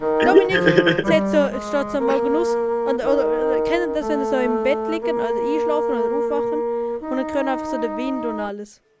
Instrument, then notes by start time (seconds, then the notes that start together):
bassoon
0.00 D#3
0.49 F3
1.03 G3
1.50 G#3
1.98 A#3
3.02 D#3
4.00 A3
5.00 A#3
7.00 D#4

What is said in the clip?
Dominik sieht so, steht so morgen aus, oder, oder, oder kennen das, wenn sie so im Bett liegen, oder einschlafen oder aufwachen, und dann können einfach so der Wind und alles.